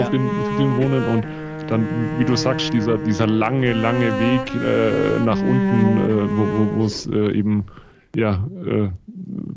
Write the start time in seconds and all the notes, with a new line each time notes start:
0.00 G#3
0.83 A#3
1.23 D#3
3.66 C4
4.46 C#4
5.28 G3
6.10 G#3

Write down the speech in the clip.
auf den Hügeln wohnen und dann, wie du sagst, dieser, dieser lange, lange Weg äh, nach unten, äh, wo es äh, eben ja, äh,